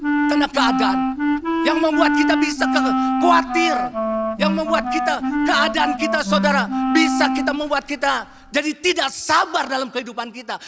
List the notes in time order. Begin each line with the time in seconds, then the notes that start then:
0.00 D4
0.52 C4
1.15 D4
1.42 E4
1.88 D4
2.55 C4
3.45 B3
3.91 A3
4.36 G3
4.63 A3
4.82 B3
5.19 C4
5.30 D4
5.51 A3
5.76 B3
5.96 A3
6.22 G3
6.67 C4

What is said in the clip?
Karena keadaan. Yang membuat kita bisa ke, khawatir. Yang membuat kita, keadaan kita saudara. Bisa kita membuat kita jadi tidak sabar dalam kehidupan kita.